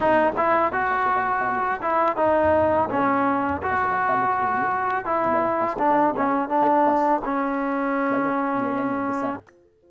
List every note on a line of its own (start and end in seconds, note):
0.00 0.33 D#4
0.36 0.72 E4
0.72 1.80 F#4
1.82 2.16 E4
2.16 2.88 D#4
2.89 3.61 C#4
3.62 5.05 F#4
5.05 5.77 E4
5.78 6.14 D4
6.16 6.48 C#4
6.48 7.21 D4
7.25 9.40 C#4